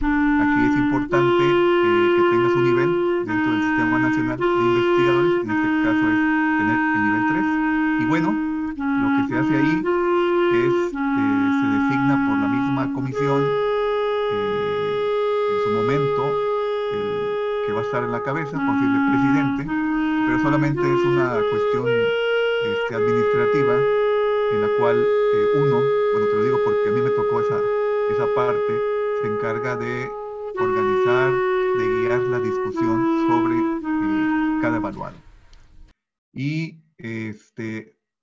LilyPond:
\new Staff \with { instrumentName = "clarinet" } { \time 4/4 \tempo 4 = 55 d'4 f'2 dis'4 | f'4 dis'2. | cis'8 dis'8 f'4 cis'2 | gis'1~ |
gis'4 cis'4 dis'4 f'8 gis'8 | ais'4 gis'2.~ | gis'1 | fis'2 e'4 dis'4 | }